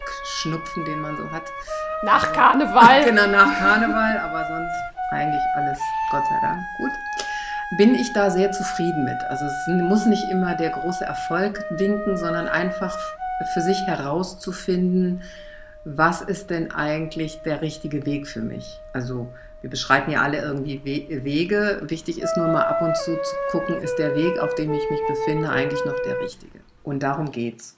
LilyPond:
\new Staff \with { instrumentName = "flute" } { \time 4/4 \tempo 4 = 73 cis''2 dis''4 f''4~ | f''2 fis''4 a''4 | gis''2 fis''2~ | fis''2 dis''2 |
fis''4 dis''2.~ | dis''1~ | dis''2. e''4 | cis''4 b'4 a'4 b'4 | }